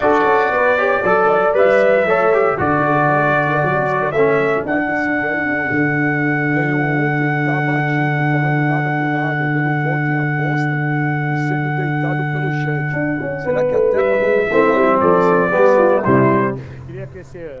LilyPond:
<<
  \new Staff \with { instrumentName = "trumpet" } { \time 4/4 \tempo 4 = 116 d''2. e''4~ | e''4 d''2. | e''4 fis''2.~ | fis''1~ |
fis''1~ | fis''1~ | fis''2. e''4~ | e''4 d''2 c''4 | }
  \new Staff \with { instrumentName = "horn" } { \time 4/4 a'4 b'8 cis''8 d''2 | cis''4 a'2.~ | a'1~ | a'1~ |
a'1~ | a'1~ | a'2 b'2 | e'4 a'4 g'8 f'8 e'4 | }
  \new Staff \with { instrumentName = "trombone" } { \time 4/4 fis'4. g'8 a'4 b'4 | a'8 g'8 fis'2. | cis'4 d'2.~ | d'1~ |
d'1~ | d'1~ | d'1 | c'2 b4 g4 | }
  \new Staff \with { instrumentName = "tuba" } { \time 4/4 d'8 cis'8 b4 fis4 g4 | a4 d2 fis4 | a4 d'2 d4~ | d1~ |
d1~ | d1~ | d4 d'8 cis'8 b8 a8 g8 gis8 | a8 g8 f4 g4 c4 | }
>>